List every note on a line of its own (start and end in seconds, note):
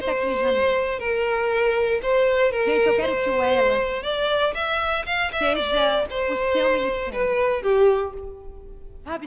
0.00 0.99 C5
0.99 2.00 A#4
2.02 2.51 C5
2.51 3.01 A#4
3.01 4.02 C5
4.02 4.53 D5
4.54 5.05 E5
5.05 5.31 F5
5.32 5.55 E5
5.55 6.06 D5
6.10 7.11 C5
7.12 7.62 B4
7.62 8.13 G4